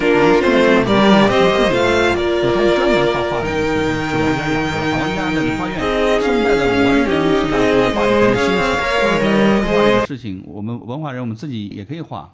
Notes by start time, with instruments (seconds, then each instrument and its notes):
0.00 cello A#3, viola D4, violin F4 A#4
0.41 cello A3, viola C4, violin C5
0.85 cello G3, viola G4, violin A#4 D5
1.28 cello C4, violin C5 D#5
1.50 cello A#3
1.70 cello A3, viola F4, violin F5
2.13 cello A#3, violin A#4 D5
3.42 cello D#3, viola D#4, violin G5
5.78 cello C4, violin G#4 D#5
6.20 cello C#4, violin F5
6.66 viola C#4
7.06 viola D#4, violin G4 D#5
7.50 cello C4, violin G#4
7.92 cello G#3, viola G#4, violin C5
8.34 cello C#4, violin C#5 F5
8.56 cello C4
8.79 cello A#3, viola A#4
9.01 cello G#3
9.21 cello G3, violin D#5
9.62 cello G#3, viola G#4, violin C5